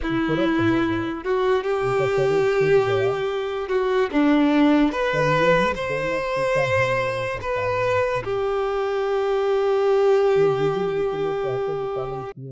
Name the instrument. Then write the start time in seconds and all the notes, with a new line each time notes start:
violin
0.02 E4
1.23 F#4
1.63 G4
3.68 F#4
4.12 D4
4.91 B4
5.75 C5
7.41 B4
8.24 G4